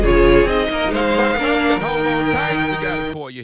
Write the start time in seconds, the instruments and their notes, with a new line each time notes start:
0.00 cello C#3, viola F4, violin G#4 C#5
0.44 cello C4, viola D#4, violin D#5
0.69 cello A#3, violin A#4
0.91 cello G#3, violin C5 F5
1.35 cello A#3, viola D4, violin A#4
1.80 cello D#3, viola D#4, violin G5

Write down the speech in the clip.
Let's buckle up and hold on tight. We got it for you.